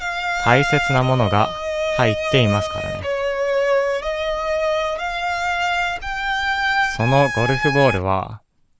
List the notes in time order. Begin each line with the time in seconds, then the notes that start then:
0.00 F5
1.01 D#5
3.03 C#5
4.01 D#5
4.98 F5
6.01 G5
6.98 G#5